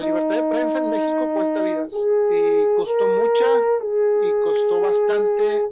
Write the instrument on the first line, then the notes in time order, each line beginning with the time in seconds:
horn
0.00 D#4
1.91 G#4
2.86 A#4
3.80 G#4